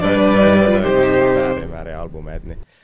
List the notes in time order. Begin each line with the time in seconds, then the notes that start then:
0.00 G3 D4 B4 D5
0.39 D#4
0.66 F4
0.81 C3 D#4 G4 C5